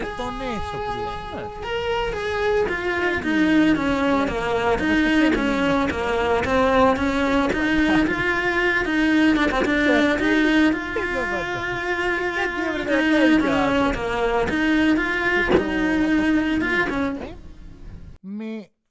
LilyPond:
\new Staff \with { instrumentName = "cello" } { \time 4/4 \tempo 4 = 112 gis'2. ais'4 | gis'4 f'4 dis'4 cis'4 | ais4 dis'4 cis'4 ais4 | c'4 cis'4 dis'4 f'4~ |
f'8 dis'4 d'16 c'16 d'4 dis'4 | f'1 | dis'4 cis'4 ais4 dis'4 | f'4 dis'2 f'8 cis'8 | }